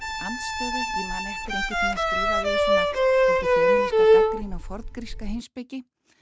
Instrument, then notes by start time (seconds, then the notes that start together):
violin
0.00 A5
1.49 G5
1.71 F5
1.96 E5
2.44 D5
2.94 C5
3.42 B4
3.91 A4